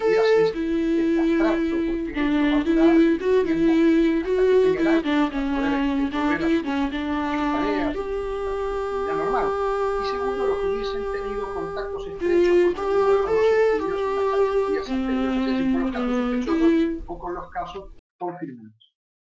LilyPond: \new Staff \with { instrumentName = "viola" } { \time 4/4 \tempo 4 = 113 a'4 e'2. | d'4 e'4 fis'8 e'4. | fis'4 e'8 d'8 cis'4. d'8 | e'8 cis'8 d'2 g'4~ |
g'1~ | g'2. f'4 | g'4 a'4 g'2 | c'2 b4 e'4 | }